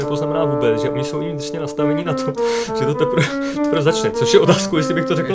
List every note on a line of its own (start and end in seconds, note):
0.00 1.76 D3
1.76 2.03 D4
2.03 2.33 C4
2.35 2.65 A#3
2.66 2.92 A3
2.92 3.22 B3
3.26 3.54 C#4
3.54 3.83 D4
3.85 4.12 A3
4.12 4.42 A#3
4.43 4.72 G3
4.72 5.31 C4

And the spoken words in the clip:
nepoznamená vůbec, že oni jsou vnitřně nastavení na to, že to teprve, teprve začne. Což je otázku, jestli bych to řekl